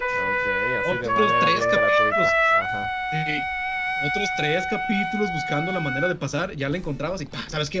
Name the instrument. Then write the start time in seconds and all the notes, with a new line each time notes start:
trumpet
0.00 B4
1.06 C#5
1.59 D5
2.11 E5
2.61 F#5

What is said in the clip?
Ok, así de manera bien gratuita. Ajá. Sí otros tres capítulos buscando la manera de pasar, ya la encontrabas y ¿sabes qué?